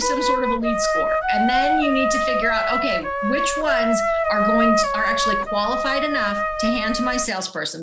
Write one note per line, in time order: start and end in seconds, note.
0.00 0.60 B4
0.61 1.21 D#5
1.21 1.81 F#5
1.81 2.41 D#5
2.41 3.01 E5
3.02 3.63 C#5
3.65 4.24 E5
4.24 4.83 D#5
4.83 5.44 C#5
5.45 7.26 D#5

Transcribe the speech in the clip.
some sort of a lead score. And then you need to figure out, okay, which ones are going to are actually qualified enough to hand to my salesperson